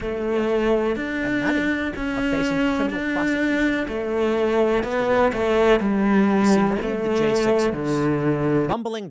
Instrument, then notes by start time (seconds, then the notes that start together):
cello
0.01 A3
0.96 D4
1.96 C#4
2.90 D4
3.88 A3
4.83 B3
5.32 A3
5.80 G3
6.81 A3
7.72 D3